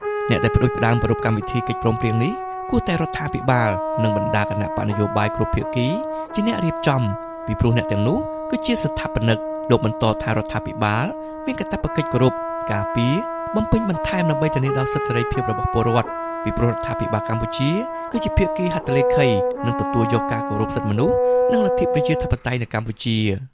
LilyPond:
\new Staff \with { instrumentName = "trombone" } { \time 4/4 \tempo 4 = 86 gis'2 fis'2~ | fis'4 dis'2 e'4 | dis'4 e'2 dis'4~ | dis'1~ |
dis'4 e'2. | dis'4 gis'4 fis'4 e'4~ | e'2 dis'4 b4 | cis'2 b2 | }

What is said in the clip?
អ្នកដែលផ្ដួចផ្ដើមប្រពកម្មវិធីកិច្ចព្រមព្រៀងនេះគួរតែរដ្ឋាភិបាលនិងបណ្ដាគណៈបកនយោបាយគ្រប់ភាគីជាអ្នករៀបចំពីព្រោះអ្នកទាំងនោះគឺជាស្ថាបនិកលោកបន្តថារដ្ឋាភិបាលមានកាតព្វកិច្ចគោរពការពារបំពេញបន្ថែមដើម្បីធានាដល់សិទ្ធិសេរីភាពរបស់ពលរដ្ឋពីព្រោះរដ្ឋាភិបាលកម្ពុជាគឺជាភាគីហត្ថលេខីនិងទទួលយកការគោរពសិទ្ធិមនុស្សនិងលទ្ធិប្រជាធិបតេយ្យនៅកម្ពុជា